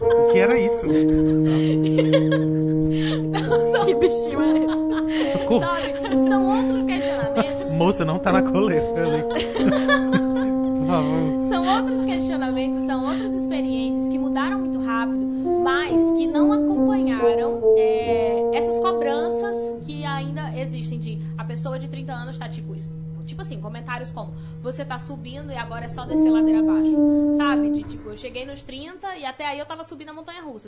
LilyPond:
\new Staff \with { instrumentName = "tuba" } { \time 4/4 \tempo 4 = 69 ais4 dis2. | ais4 dis'4 cis'4 c'4 | cis'4. c'8 ais4 c'4~ | c'1~ |
c'4.~ c'16 f'8 e'8 d'8 c'8 ais16~ | ais16 a8 ais2 dis4~ dis16~ | dis1~ | dis2 dis'4 d'4 | }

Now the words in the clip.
O que era isso? Que bichinho é esse? Socorro. Sabe? São outros questionamentos Moça, não tá na coleira ali. Por favor. São outros questionamentos, são outras experiências que mudaram muito rápido, mas que não acompanharam é, essas cobranças que ainda existem de a pessoa de 30 anos tá tipo. es- Tipo assim, comentários como você tá subindo e agora é só descer ladeira abaixo. Sabe? De tipo, eu cheguei nos 30 e até aí eu tava subindo a montanha russa.